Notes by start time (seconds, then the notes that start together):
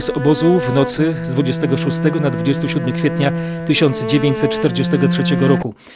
0.00 B3
0.95 E3
3.74 A3
4.67 F3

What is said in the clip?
z obozu w nocy z 26 na 27 kwietnia 1943 roku.